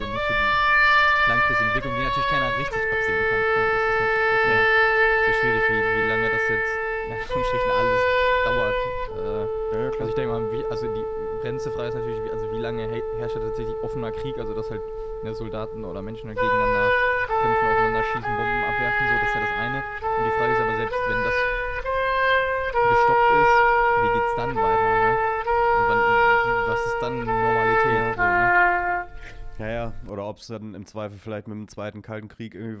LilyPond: \new Staff \with { instrumentName = "oboe" } { \time 4/4 \tempo 4 = 66 d''2 cis''4 a'4~ | a'1 | b'2 a'2~ | a'1~ |
a'2 b'4 a'4 | gis'2 a'4 b'4 | c''4 ais'2 a'4 | ais'2 a'4 f'4 | }